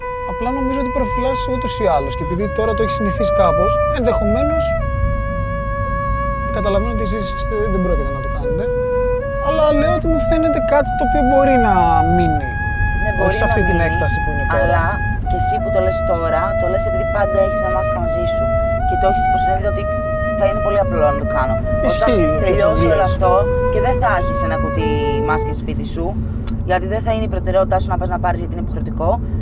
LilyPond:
\new Staff \with { instrumentName = "flute" } { \time 4/4 \tempo 4 = 75 b'2. cis''4 | d''4 e''4 cis''2~ | cis''2~ cis''8 b'4 cis''8 | dis''8 e''4 fis''2 gis''8~ |
gis''2. fis''8 e''8~ | e''4. dis''4 e''4 fis''8~ | fis''8 dis''4. cis''8 dis''16 e''16 dis''4 | cis''4 b'4 cis''4 a'4 | }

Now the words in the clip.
Απλά νομίζω ότι προφυλάσσεσαι ούτως ή άλλως και επειδή τώρα το έχεις συνηθίσει κάπως, ενδεχομένως ε, καταλαβαίνω ότι εσείς είστε, δεν πρόκειται να το κάνετε αλλά λέω ότι μου φαίνεται κάτι το οποίο μπορεί να μείνει. Ναι, μπορεί Όχι σε να αυτή την μείνει, έκταση που είναι τώρα. Αλλά και εσύ που το λες τώρα, το λες επειδή πάντα έχεις ένα μάσκα μαζί σου. Και το έχεις υποσυνείδητο ότι θα είναι πολύ απλό να το κάνω. Ισχύει Όταν και αυτό τελειώσει που όλο λες. αυτό και δεν θα έχεις ένα κουτί μάσκες σπίτι σου, γιατί δεν θα είναι η προτεραιότητά σου να πας να πάρεις γιατί είναι υποχρεωτικό,